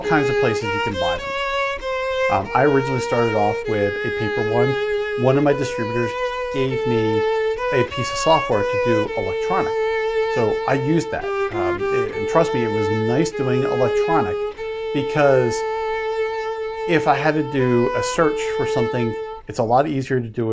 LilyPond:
\new Staff \with { instrumentName = "violin" } { \time 4/4 \tempo 4 = 99 gis'4 ais'8 c''8 cis''4 c''4 | ais'2 gis'2~ | gis'4 b'2 a'4~ | a'8 b'8 cis''4 b'4 a'4~ |
a'2~ a'8 g'8 f'8 g'8 | a'2 gis'2 | a'1~ | a'4 b'4 a'2 | }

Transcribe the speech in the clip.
kinds of places you can buy them. Um, I originally started off with a paper one. One of my distributors gave me a piece of software to do electronic. So I used that. Um, it, and trust me, it was nice doing electronic because if I had to do a search for something, it's a lot easier to do